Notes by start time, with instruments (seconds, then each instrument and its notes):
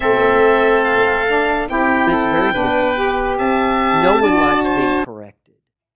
0.00 tuba A3, saxophone C4, oboe A4, violin E5
0.83 violin F5
1.27 saxophone D4
1.68 tuba C4, saxophone E4, oboe G4, violin G5
2.11 oboe A4
2.53 tuba B3, saxophone D4, oboe B4
2.95 saxophone G4
3.37 tuba C4, oboe E5, violin A5
4.21 tuba D4, saxophone F#4, oboe D5
4.63 oboe C5